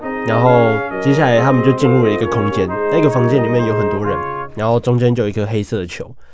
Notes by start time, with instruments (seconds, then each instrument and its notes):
0.00 tuba C4, trombone D#4, horn G#4, trumpet D#5
0.45 tuba C#4, trombone C#4, trumpet F5
0.90 tuba F#3, horn A#4, trumpet D#5
1.33 tuba G#3, trombone C4, horn G#4
1.57 horn F#4
1.79 tuba A3, horn F4, trumpet F5
2.03 trumpet D#5
2.22 tuba A#3, trombone C#4, trumpet C#5
2.48 horn G4
2.66 tuba G#3, trombone D#4, horn G#4, trumpet C5
3.10 tuba G3, trumpet C#5
3.17 horn A#4
3.36 trumpet D#5
3.58 tuba G#3, horn G#4, trumpet C5
4.03 tuba C#3, trombone F4, trumpet C#5